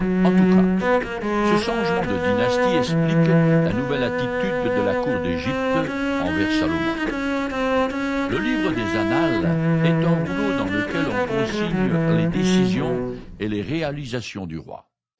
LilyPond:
\new Staff \with { instrumentName = "cello" } { \time 4/4 \tempo 4 = 146 fis2 b8 ais8 gis4 | ais4 b2 e4~ | e4 b2.~ | b4~ b16 c'4 cis'4 dis'8.~ |
dis'16 e'8. dis'16 cis'4 c'4 cis'8.~ | cis'16 dis'4 e'4.~ e'16 e4~ | e4 cis'4 d'8 cis'8 b8 a8 | gis8 fis8 e4 fis4 b,4 | }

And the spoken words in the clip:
En tout cas, ce changement de dynastie explique la nouvelle attitude de la cour d'Égypte envers Salomon. Le livre des Annales est un rouleau dans lequel on consigne les décisions et les réalisations du roi.